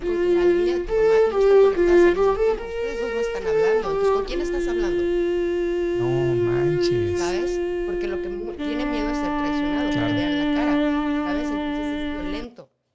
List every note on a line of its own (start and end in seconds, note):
0.02 0.87 F4
0.88 1.31 A4
1.31 1.73 G4
1.75 2.15 F4
2.15 2.36 G4
2.36 2.57 A4
2.58 3.42 A#4
3.42 3.82 A4
3.82 4.25 G4
4.32 8.57 F4
8.57 12.43 D4